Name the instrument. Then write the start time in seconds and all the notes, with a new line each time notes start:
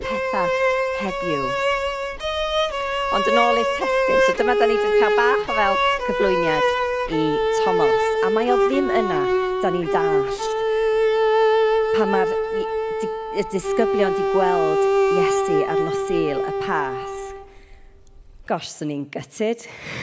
violin
0.02 C5
1.08 C#5
2.19 D#5
2.71 C#5
3.80 C5
4.36 G#4
5.47 C#5
5.99 B4
7.11 A4
8.46 G4
8.72 F#4
9.84 G4
10.37 A4
13.61 G4